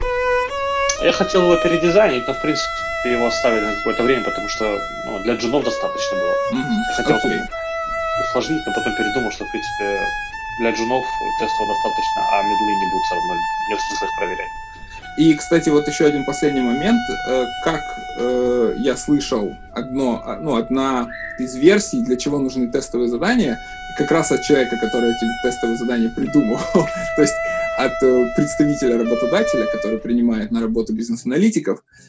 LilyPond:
\new Staff \with { instrumentName = "violin" } { \time 4/4 \tempo 4 = 64 b'8 cis''8 dis''4 e''2~ | e''2 cis''4 fis''4 | e''4 fis''4 gis''4 a''4~ | a''1 |
fis''1~ | fis''4 e''2.~ | e''4 fis''2. | e''2. d''4 | }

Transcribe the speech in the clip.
Я хотел его передизайнить, но, в принципе, его оставили на какое-то время, потому что ну, для джунов достаточно было. Mm-hmm. Я хотел okay. Усложнить, но потом передумал, что, в принципе, для джунов тестов достаточно, а медлы не будут все равно, нет смысла их проверять. И, кстати, вот еще один последний момент. Э, как э, я слышал, одно, а, ну, одна из версий, для чего нужны тестовые задания, как раз от человека, который эти тестовые задания придумал, то есть от э, представителя работодателя, который принимает на работу бизнес-аналитиков,